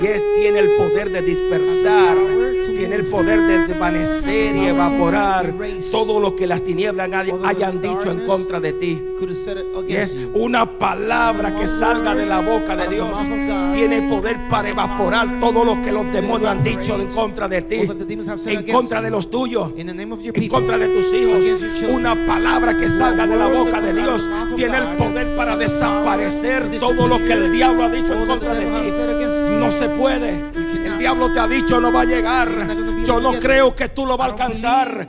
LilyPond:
\new Staff \with { instrumentName = "viola" } { \time 4/4 \tempo 4 = 57 gis'4 fis'2 e'8 dis'8 | cis'4 fis'2.~ | fis'2~ fis'8 dis'4.~ | dis'8 cis'4 b2~ b8~ |
b8 e'2. fis'8~ | fis'8 e'2. d'8~ | d'4. e'4. d'4~ | d'4 e'2. | }